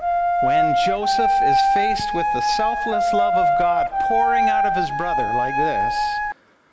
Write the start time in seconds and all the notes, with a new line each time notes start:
0.00 F5
0.99 G5
1.95 G#5
2.91 F5
3.90 G5
4.87 G#5